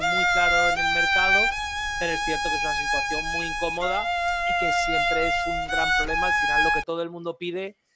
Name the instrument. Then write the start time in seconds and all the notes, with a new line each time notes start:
violin
0.00 F5
0.76 G5
1.51 G#5
3.80 F5
5.68 F#5
6.08 G#5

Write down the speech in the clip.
muy claro en el mercado. Pero es cierto que es una situación muy incómoda y que siempre es un gran problema. Al final lo que todo el mundo pide